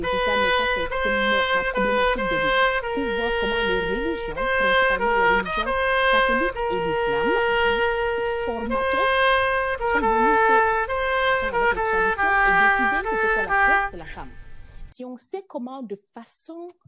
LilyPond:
\new Staff \with { instrumentName = "oboe" } { \time 4/4 \tempo 4 = 138 b'2 c''2 | b'4 c''4. ais'4.~ | ais'2 c''4. ais'8~ | ais'8 dis''8 c''2 ais'4~ |
ais'1 | c''2~ c''8 ais'8 a'4~ | a'4 c''4. ais'8 a'4 | g'2 a'4 g'4 | }